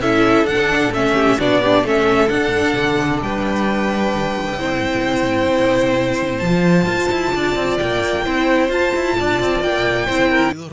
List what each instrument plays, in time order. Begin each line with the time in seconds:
0.00 cello C#4, viola E4, violin A4 E5
0.44 cello D4, viola D4, violin F#5
0.92 cello A3, viola C#4, violin E5
1.14 violin G4
1.38 cello B3, viola D4, violin F#4 D5
1.61 violin D4, viola G4
1.83 cello A3, viola C#4, violin A4 E5
2.28 viola D4, cello D4, violin F#5
2.77 cello D3
3.21 cello G3, violin B4 G5
4.58 cello C4, viola E4, violin C5
6.38 cello F3, violin A5
6.45 viola F4
6.85 cello F4
7.10 cello E4
7.34 cello D4, violin D5
7.55 cello C4
7.78 cello A#3, violin G5
8.24 cello C4, viola E4, violin C5
8.69 viola F4, cello F4, violin A5
8.95 cello E4
9.18 cello D4, violin D5
9.40 cello C4
9.61 cello A#3, violin G5
10.06 cello C4, viola E4, violin C5
10.30 violin A#4